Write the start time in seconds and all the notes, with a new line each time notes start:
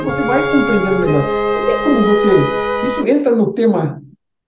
0.00 G#4 C#5
0.07 C#3 F5
1.02 G#3 C5 D#5
2.04 B4